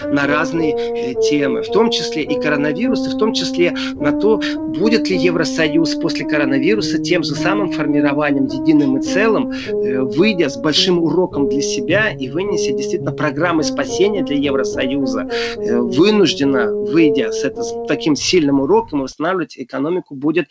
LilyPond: \new Staff \with { instrumentName = "tuba" } { \time 4/4 \tempo 4 = 106 d'8 c'8 ais4 a4 ais4 | b4 c'2 d'4 | dis'8 d'8 c'4 d'4 dis'4 | dis4 dis'4 d'4 dis'4 |
c'4 gis4 cis'4 fis4 | gis4 cis4 gis4 cis4 | c'8 ais8 c'8 gis8 cis'8 c'8 ais8 gis8 | fis4 gis4 a4 ais4 | }